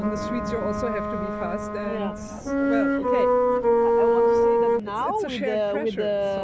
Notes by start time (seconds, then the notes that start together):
0.00 G#3
2.44 C#4
3.01 B3
3.61 A#3